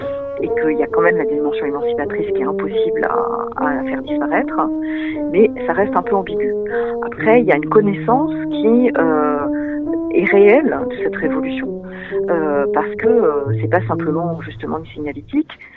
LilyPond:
\new Staff \with { instrumentName = "tuba" } { \time 4/4 \tempo 4 = 134 cis'4 ais4 a2 | ais8 gis8 g4 a4 ais4 | c'4 d'4 dis'4. d'8 | c'8 b8 c'8 ais8 gis4 ais4 |
dis2 dis'4 d'4 | c'4 d'4 e'4 f'4 | b8 g8 c'4 fis4 g4 | gis4 a4 a,4 e4 | }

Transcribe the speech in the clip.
et qu'il y a quand même la dimension émancipatrice qui est impossible à, faire disparaître, mais ça reste un peu ambigu. Après, il y a une connaissance qui euh, est réelle de cette révolution, euh, parce que euh, c'est pas simplement justement une signalétique,